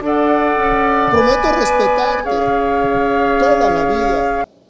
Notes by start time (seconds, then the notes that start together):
0.00 D4 A4 D5 F#5
0.56 C#4
1.13 B3 B4 G#5
2.23 C#4 G#4 C#5 F5